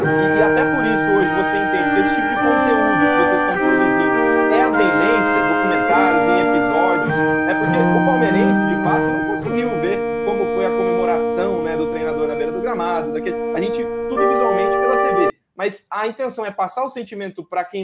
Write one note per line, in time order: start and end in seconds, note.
0.00 1.20 D#3
0.00 2.34 D#4
0.00 2.35 A#4
0.00 4.73 G5
1.20 1.77 D#4
1.77 2.36 D4
2.34 2.99 C4
2.34 3.52 D4
2.34 3.53 D5
2.99 3.56 B3
3.54 4.12 C4
3.54 5.89 D#4
3.54 4.73 G4
4.12 4.71 A#3
4.71 5.89 G#3
4.71 5.90 C5
4.71 7.08 F5
5.89 7.07 A#3
5.89 7.07 D4
5.89 15.30 A#4
7.07 7.66 D#3
7.07 9.43 D#4
7.07 9.44 G5
7.67 8.26 F3
8.26 8.85 G3
8.85 9.43 D#3
9.43 15.30 A#3
9.43 14.13 D4
9.43 14.15 F5
14.13 15.30 G4
14.13 15.30 D5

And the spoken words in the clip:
E, e até por isso hoje você entende que esse tipo de conteúdo que vocês estão produzindo é a tendência, documentários em episódios, né? Porque o palmeirense, de fato, não conseguiu ver como foi a comemoração né, do treinador na beira do gramado, daquele... a gente tudo visualmente pela TV mas a intenção é passar o sentimento para quem